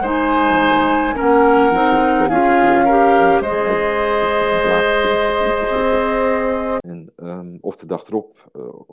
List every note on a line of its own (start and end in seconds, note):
0.00 1.13 G#3
0.00 1.14 D#4
0.00 1.15 C5
0.00 1.18 G#5
1.14 1.71 C#4
1.14 2.28 A#4
1.14 2.28 F#5
1.21 1.73 A#3
1.73 2.29 C4
1.73 2.29 D#4
2.28 3.41 C#4
2.28 2.87 F4
2.28 2.84 G#4
2.28 3.41 F5
2.84 3.45 G4
2.84 3.41 A#4
3.41 5.67 G#3
3.41 6.80 G#4
3.41 6.80 C5
3.41 6.80 D#5
5.68 6.80 C4